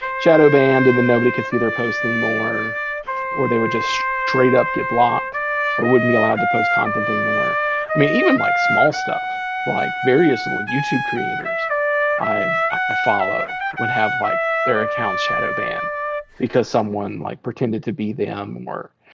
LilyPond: \new Staff \with { instrumentName = "trumpet" } { \time 4/4 \tempo 4 = 118 c''2. d''4~ | d''2 c''2~ | c''2~ c''8 d''4 dis''8~ | dis''8 f''4 d''2 dis''8~ |
dis''8 f''4 fis''2~ fis''8~ | fis''4 gis''4 fis''8 e''8 d''4 | e''4 fis''4 e''8 fis''16 g''16 fis''4 | e''4 d''2. | }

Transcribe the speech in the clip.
shadow banned and then nobody could see their posts anymore, or they would just straight up get blocked or wouldn't be allowed to post content anymore. I mean, even like small stuff, like various little YouTube creators I I follow would have like their accounts shadow banned because someone like pretended to be them or